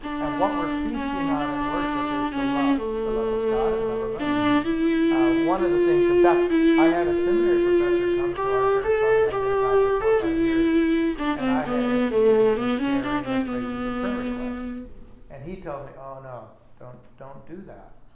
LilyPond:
\new Staff \with { instrumentName = "viola" } { \time 4/4 \tempo 4 = 129 d'2 cis'4 d'4~ | d'4 cis'4 a2~ | a4 d'4 e'2 | f'2 e'4 f'4~ |
f'2 g'4 a'4 | g'4. a'8 e'2 | d'8 c'8 b4 a4 b8 cis'8 | d'8 c'8 b2. | }